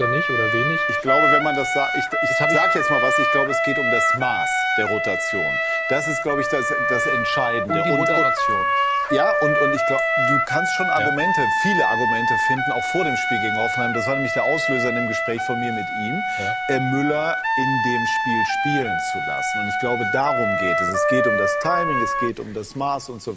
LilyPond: \new Staff \with { instrumentName = "trumpet" } { \time 4/4 \tempo 4 = 86 d''4. e''8 fis''4 e''4 | d''4 e''4 fis''4 e''4~ | e''4 d''2 e''4 | cis''4 d''4 e''4 fis''4 |
a''2 fis''2 | e''2 fis''2~ | fis''4 a''4. g''8 fis''4~ | fis''4 e''4 d''4 cis''4 | }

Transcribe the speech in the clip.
er nicht oder wenig. Ich glaube, wenn man das sagt, ich, ich sage jetzt mal was, ich glaube, es geht um das Maß der Rotation. Das ist, glaube ich, das, das Entscheidende. Um die Moderation. Und, und ja, und, und ich glaube, du kannst schon Argumente, ja. viele Argumente finden, auch vor dem Spiel gegen Hoffenheim. Das war nämlich der Auslöser in dem Gespräch von mir mit ihm, ja. äh, Müller in dem Spiel spielen zu lassen. Und ich glaube, darum geht es. Es geht um das Timing, es geht um das Maß und so